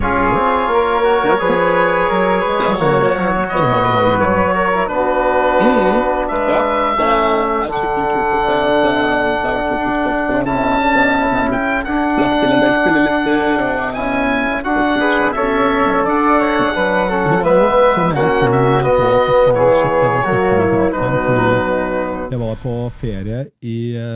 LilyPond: <<
  \new Staff \with { instrumentName = "oboe" } { \time 4/4 \tempo 4 = 86 cis''1~ | cis''4 dis''4 cis''4 b'4~ | b'4 e''2 fis''4~ | fis''2. a''4~ |
a''8 g''8 fis''2. | gis''4 fis''4 e''4 fis''4~ | fis''4 e''4 fis''8 e''8 dis''4 | cis''2 b'2 | }
  \new Staff \with { instrumentName = "flute" } { \time 4/4 gis'4 ais'4 b'4 ais'8 b'8 | cis''4. b'4 ais'8 fis'4~ | fis'4 b'4 a'2~ | a'1~ |
a'1~ | a'4. b'8 cis''4 d''8 cis''8 | b'8 a'8 b'4 fis'2 | gis'4 fis'8 e'8 dis'2 | }
  \new Staff \with { instrumentName = "trombone" } { \time 4/4 f'4. fis'8 gis'2 | fis'2~ fis'8. e'16 d'4~ | d'2 cis'4 d'4~ | d'2. e'8 d'8 |
e'4 d'2. | e'4 fis'8 gis'8 a'2 | d'8 cis'8 b4 cis'4 b4~ | b4 ais4 fis2 | }
  \new Staff \with { instrumentName = "bassoon" } { \time 4/4 cis'8 c'8 ais4 f4 fis8 gis8 | ais8 fis8 b4 fis4 b4~ | b4 gis4 a4 d4~ | d2 d'4 cis'4~ |
cis'4 d'2. | cis'4 d'4 cis'4 d'4 | fis4 gis4 ais4 b4 | e4 fis4 b,2 | }
>>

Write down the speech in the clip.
i år. Jo, takk. Det har ja, det Strøm over en halv million nå. Mm, ja, det er skikkelig kult å se at eh, det har vært litt respons på den, og at eh, den har blitt lagt til en del spillelister, og eh, at folk koser seg med den. Det var jo sånn jeg kom på at fader, shit, jeg må snakke med Sebastian, fordi jeg var på ferie i